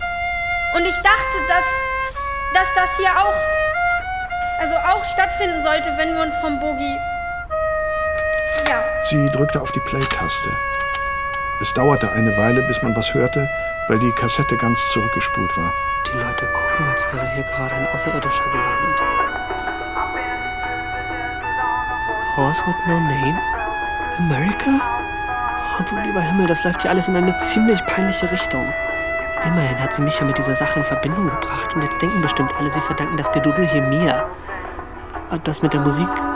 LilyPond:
\new Staff \with { instrumentName = "trumpet" } { \time 4/4 \tempo 4 = 56 f''4 c''4 cis''4 dis''8 f''16 fis''16 | f''2. dis''4~ | dis''4 cis''2 dis''4 | e''4 cis''2 d''4 |
e''4 cis''4 fis''2 | a''2 gis''2~ | gis''4 fis''4 e''2 | dis''4 cis''2 dis''4 | }